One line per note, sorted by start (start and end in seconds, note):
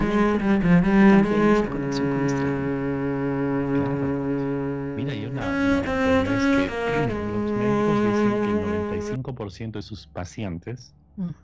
0.00 0.40 G#3
0.40 0.61 G3
0.62 0.82 F3
0.82 1.24 G3
1.24 1.66 G#3
1.67 5.41 C#3
5.41 5.83 C#4
5.86 6.26 C4
6.26 6.67 C#4
6.68 7.08 A#3
7.08 9.16 G#3